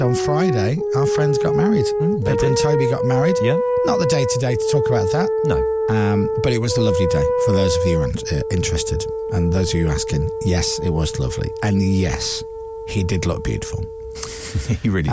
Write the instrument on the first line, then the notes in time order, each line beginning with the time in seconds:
horn
0.00 F#4
0.76 G#4
2.22 A#4
2.96 B4
4.45 A4
6.66 B4
8.14 A4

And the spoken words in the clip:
On Friday, our friends got married. Mm, Pippa and. Toby got married. Yeah. Not the day today to talk about that. No. Um, but it was a lovely day for those of you uh, interested. And those of you asking, yes, it was lovely. And yes, he did look beautiful. he really did.